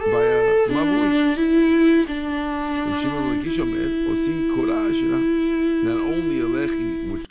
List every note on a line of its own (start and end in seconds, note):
0.00 0.69 A4
0.69 1.36 D4
1.36 2.05 E4
2.07 3.45 D4
3.46 7.25 E4